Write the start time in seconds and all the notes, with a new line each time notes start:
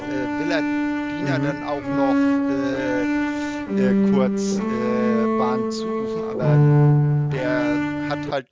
0.00 D4
1.81 C#4
2.75 D4
3.67 G3
4.59 A3
6.42 D3
7.36 D4